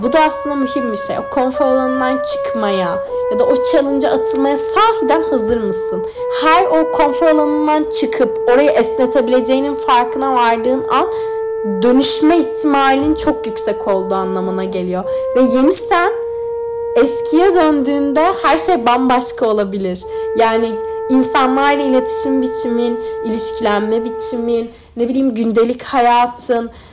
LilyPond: \new Staff \with { instrumentName = "horn" } { \time 4/4 \tempo 4 = 78 cis''2 d''4 cis''4 | b'4 a'2. | b'2 a'2~ | a'1~ |
a'2.~ a'8 c''8~ | c''8 ais'2.~ ais'8~ | ais'2 a'2~ | a'1 | }